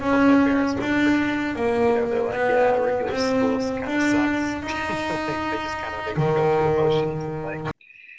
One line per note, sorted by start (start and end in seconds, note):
0.00 0.77 C#4
0.80 1.55 D4
1.55 2.32 A#3
2.32 3.09 B3
3.09 3.86 C4
3.86 4.62 D4
4.62 6.16 D#4
6.16 7.70 D#3